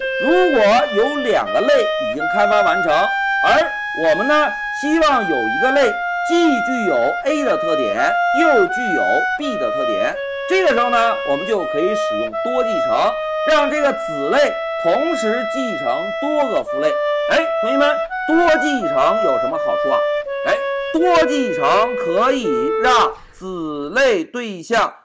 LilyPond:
\new Staff \with { instrumentName = "clarinet" } { \time 4/4 \tempo 4 = 83 c''4 d''4 dis''4 f''4 | g''4 gis''2 g''4 | f''2 dis''4 f''4 | fis''4 dis''4 cis''2 |
dis''4 e''4 dis''4 e''4~ | e''2. d''4 | e''4 fis''4 e''4 d''4 | cis''4 b'2 a'4 | }